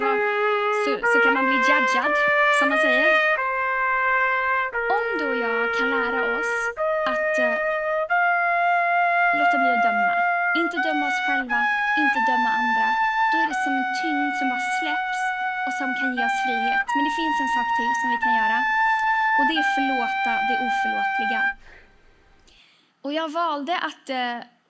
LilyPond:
\new Staff \with { instrumentName = "trumpet" } { \time 4/4 \tempo 4 = 89 gis'4. ais'8 c''4 d''4 | dis''4 c''2 ais'4~ | ais'2 dis''2 | f''1 |
fis''4 gis''4 a''2 | fis''1 | g''4 ais''2 a''4~ | a''4 g''2. | }